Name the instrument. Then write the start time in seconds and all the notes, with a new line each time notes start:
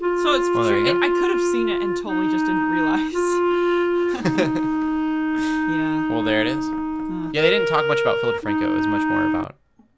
clarinet
0.00 F4
2.05 D#4
3.11 F4
4.19 D#4
7.34 A#4
8.43 D#4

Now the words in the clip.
So it's Well, true. go. I could have seen it and totally just didn't realize. yeah, well, there it is. Yeah, they didn't talk much about Philip DeFranco. It was much more about